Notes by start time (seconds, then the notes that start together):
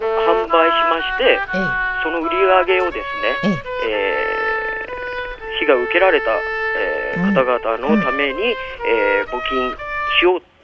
0.00 A3
0.48 E4
0.97 F#4
1.22 G4
1.46 F#4
2.22 E4
2.67 A4
2.90 C#5
3.64 B4
3.91 A4
4.87 B4
5.39 A4
7.81 D5
8.28 C5
8.78 A#4
9.26 D#5
9.78 D5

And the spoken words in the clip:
販売しまして、はい、その売り上げをですね、ええ。ー、被害を受けられた、えー、方々のために、うん、えー、募金しよう